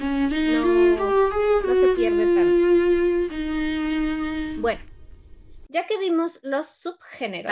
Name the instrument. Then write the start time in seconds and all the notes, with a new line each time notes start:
viola
0.00 C#4
0.31 D#4
0.63 F4
0.98 G4
1.31 G#4
1.63 F#4
1.95 F4
3.30 D#4